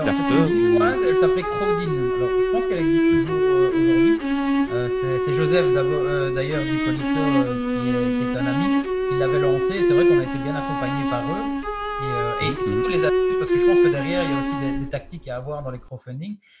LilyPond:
\new Staff \with { instrumentName = "viola" } { \time 4/4 \tempo 4 = 129 cis'4 f'4 fis'4 gis'4 | fis'2 e'4 fis'4 | e'4 cis'4 fis'2~ | fis'2 dis'4 cis'4 |
b2 cis'4 fis'4~ | fis'4 f'4 cis'2~ | cis'4 gis'2 fis'4~ | fis'4 f'4 cis'2 | }